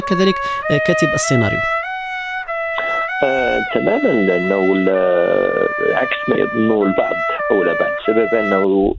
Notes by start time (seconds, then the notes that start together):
0.00 C#5
0.62 D#5
1.22 E5
1.82 F#5
2.47 E5
3.08 F#5
3.69 E5
4.93 D5
6.80 E5
7.37 D5
8.04 E5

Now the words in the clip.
كذلك كاتب السيناريو. آه، تماما لأنه عكس ما يظنه البعض أو لا بعض الشباب أنه